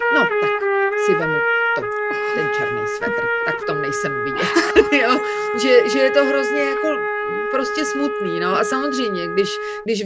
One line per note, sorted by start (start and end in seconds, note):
0.00 0.29 A#4
0.29 0.59 G#4
0.60 0.90 G4
0.90 1.20 G#4
1.20 1.80 A#4
1.81 3.00 G#4
3.00 3.60 A#4
3.61 9.88 G#4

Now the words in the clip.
no tak si vemu to, ten černý svetr, tak v tom nejsem vidět, jo? Že, že je to hrozně jako prostě smutný, no a samozřejmě, když, když